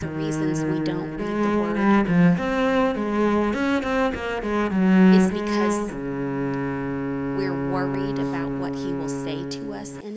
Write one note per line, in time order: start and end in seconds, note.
0.01 1.18 D#3
1.18 1.75 G#3
1.75 2.05 G3
2.07 2.37 F3
2.37 2.95 C4
2.95 3.53 G#3
3.53 3.82 C#4
3.82 4.12 C4
4.14 4.42 A#3
4.42 4.70 G#3
4.70 5.29 F#3
5.29 5.88 G#3
5.91 10.01 C#3